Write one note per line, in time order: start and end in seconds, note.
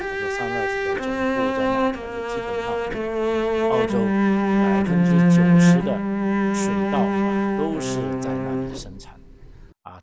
0.00 0.97 G4
0.99 1.94 C4
1.94 2.91 A#3
2.93 3.88 A3
3.88 4.85 G3
4.87 5.80 F3
5.80 7.73 G3
7.75 8.71 C3